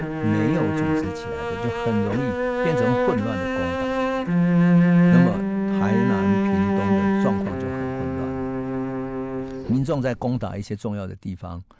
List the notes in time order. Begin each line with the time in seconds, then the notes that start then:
0.00 D#3
1.03 A#3
2.16 B3
3.19 C4
4.26 F3
5.31 G3
7.49 C3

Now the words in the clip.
没有组织起来的，就很容易变成混乱的攻打，那么台南、屏东的状况就很混乱了。民众在攻打一些重要的地方。